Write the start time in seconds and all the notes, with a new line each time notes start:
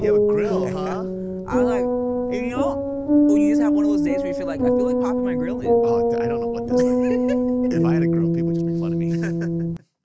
0.00 G#3
0.47 F#3
1.51 B3
2.56 C#4
3.06 D4
4.07 C#4
4.59 B3
5.65 A#3
6.69 B3
7.71 E3